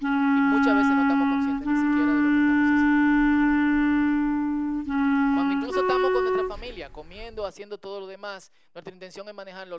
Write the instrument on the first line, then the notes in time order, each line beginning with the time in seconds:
clarinet
0.00 C#4
1.62 D4
4.85 C#4
5.69 F#4